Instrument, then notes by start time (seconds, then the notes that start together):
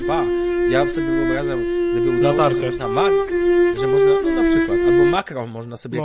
viola
0.00 F4
0.94 E4
1.39 F4
2.81 G4
3.29 F4
3.76 G4
4.23 E4
4.69 F4